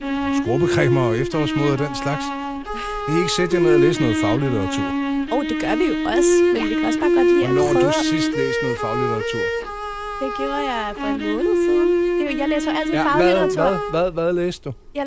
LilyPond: \new Staff \with { instrumentName = "viola" } { \time 4/4 \tempo 4 = 137 cis'4 f'2 dis'4 | cis'2 gis'2 | f'4 dis'4 cis'2 | dis'2 f'4 dis'4 |
f'4 fis'8 f'8 dis'4 ais'4 | gis'4 ais'4 gis'2~ | gis'4 cis'8 dis'8 f'2 | dis'2 f'8 fis'8 gis'4 | }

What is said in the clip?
skrubbecremer og efterårsmåder og den slags. Kan I ikke sætte jer ned og læse noget faglitteratur? Og oh, det gør vi jo også, men ja. vi kan også bare godt lide Hvornår at har prøve... du sidst læst noget faglitteratur? Det gjorde jeg for en måned siden. Det er jo, jeg læser jo altid Ja, hvad, faglitteratur. hvad, hvad, hvad læste du? Jeg